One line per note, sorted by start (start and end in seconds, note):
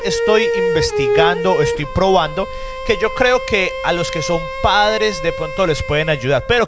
0.00 0.89 A#4
0.89 1.34 G#4
1.34 1.79 A#4
1.82 6.59 C5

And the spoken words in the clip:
estoy investigando, estoy probando, que yo creo que a los que son padres de pronto les pueden ayudar, pero